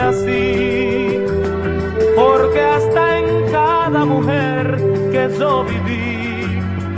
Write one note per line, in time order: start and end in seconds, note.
0.00 1.90 G3
1.94 3.83 A3
3.83 4.77 D3
4.77 5.72 G3